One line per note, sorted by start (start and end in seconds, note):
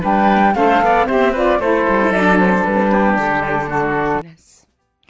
0.00 0.55 G3
0.00 0.54 D4
0.00 0.53 B4
0.00 0.54 G5
0.54 0.81 A3
0.54 1.06 A4
0.54 0.82 C5
0.54 1.07 F5
0.81 1.07 B3
0.81 1.06 D5
1.06 1.58 C4
1.06 1.33 G4
1.06 1.32 C5
1.06 1.34 E5
1.32 1.60 F4
1.32 1.58 B4
1.32 1.60 D5
1.58 1.85 A3
1.58 2.13 E4
1.58 2.90 A4
1.58 2.12 C5
1.89 2.09 G3
2.09 2.62 F#3
2.09 4.21 D4
2.09 2.38 D5
2.39 2.64 C5
2.64 3.17 G3
2.64 3.17 B4
2.90 3.69 G4
3.17 4.21 D3
3.17 4.21 A4
3.69 4.21 F#4